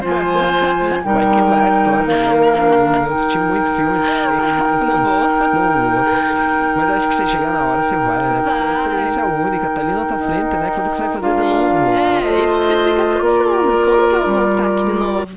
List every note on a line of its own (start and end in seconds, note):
0.00 1.04 F3
0.00 1.03 F4
0.00 1.02 C5
0.00 1.04 G#5
1.04 2.04 G3
1.04 2.55 D#4
1.04 12.22 A#4
1.04 2.06 G5
2.04 3.05 A#3
2.04 3.08 F5
2.55 3.06 D4
3.05 10.17 D#3
3.05 11.19 D#4
3.05 11.21 G5
10.18 11.20 D#4
11.19 12.22 D4
11.19 15.24 F4
11.19 12.20 F5
12.20 13.20 A3
12.20 13.24 C5
12.20 13.22 D#5
13.20 14.22 A#3
13.20 15.24 A#4
13.20 15.24 D5
14.25 15.24 G3